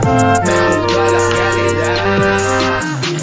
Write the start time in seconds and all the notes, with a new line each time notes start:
0.00 A3 C4 C5 F5
0.40 F3 F4 A4 D#5
0.79 A#3 A#4 D5
2.00 G3 G4 B4
2.40 C4 C5 D#5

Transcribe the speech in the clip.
me ajusto a la realidad.